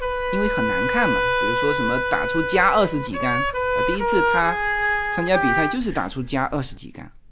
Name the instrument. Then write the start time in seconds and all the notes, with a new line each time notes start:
oboe
0.00 B4
3.12 C#5
3.53 B4
3.99 A#4
4.42 G#4
5.33 G4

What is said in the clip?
因为很难看嘛。比如说什么打出加二十几杆啊，第一次他参加比赛就是打出加二十几杆。